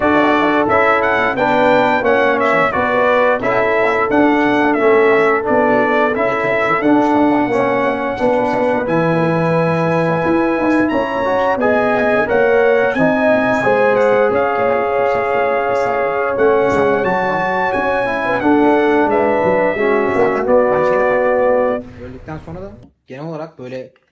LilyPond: <<
  \new Staff \with { instrumentName = "trumpet" } { \time 4/4 \tempo 4 = 88 d''4 e''8 fis''8 g''4 fis''8 e''8 | d''4 e''4 fis''4 e''4 | d''4 e''4 fis''2~ | fis''4 gis''2. |
ais''4 gis''4 fis''4 gis''4~ | gis''8 fis''8 f''2. | fis''4 a''4 gis''4 fis''4 | e''2 d''2 | }
  \new Staff \with { instrumentName = "horn" } { \time 4/4 a'2 b'4 cis''4 | b'4 a'2.~ | a'2. cis''4 | b'1 |
cis''4 dis''4 cis''4 dis''4 | c''4 cis''2.~ | cis''2~ cis''8. b'16 a'4 | b'4 fis'2. | }
  \new Staff \with { instrumentName = "trombone" } { \time 4/4 fis'4 e'4 d'4 cis'4 | fis'4 e'4 d'4 cis'4 | d'4 e'4 d'4 cis'4 | d'4 e'2.~ |
e'8 fis'8 gis'4 ais'4 dis'4 | gis'1 | cis'4 fis'4. e'8 d'4~ | d'4 cis'4 b2 | }
  \new Staff \with { instrumentName = "tuba" } { \time 4/4 d'4 cis'4 b4 ais4 | b4 cis'4 d'4 a4 | b4 cis'4 d'4 ais4 | b4 e2 e'8 dis'8 |
cis'4 b4 ais4 c'4 | gis4 cis'2. | a8 gis8 fis4 cis'4 d'4 | gis8 fis8 gis8 ais8 b2 | }
>>